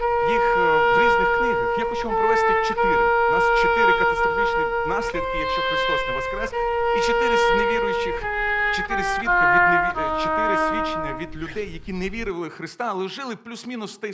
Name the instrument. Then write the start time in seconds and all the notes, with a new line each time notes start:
oboe
0.00 A#4
2.08 A4
2.76 A#4
5.13 C5
6.52 A#4
8.21 G#4
8.88 G4
9.25 F4
9.93 D#4